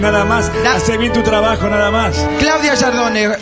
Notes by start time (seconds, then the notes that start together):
0.00 E3 E4 G#4 B4
0.52 A3 A4 C#5
1.04 B3 D4 G#4 D5
1.59 C#4 E4 A4 E5
2.11 D4 F#5
2.64 B3 B4 G#5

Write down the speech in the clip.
nada más. Hacé bien tu trabajo nada más. Claudia Yardone,